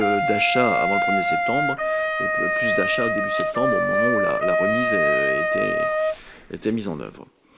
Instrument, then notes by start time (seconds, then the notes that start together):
trumpet
0.00 F5
1.77 D#5
3.54 D5
4.40 D#5